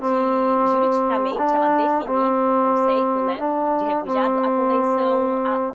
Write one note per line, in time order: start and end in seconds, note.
0.00 1.35 C4
1.38 2.05 D4
2.06 3.38 C4
3.38 4.05 D4
4.05 5.73 C4